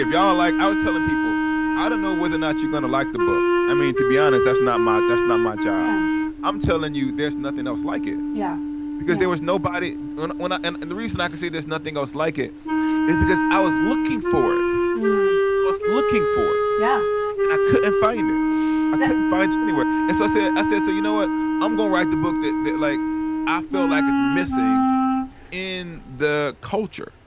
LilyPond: \new Staff \with { instrumentName = "clarinet" } { \time 4/4 \tempo 4 = 76 dis'1 | f'4 g'4 f'4 dis'4 | d'1~ | d'1 |
dis'2 f'4 g'4 | gis'2 g'4 dis'4~ | dis'1~ | dis'2 cis'4 c'4 | }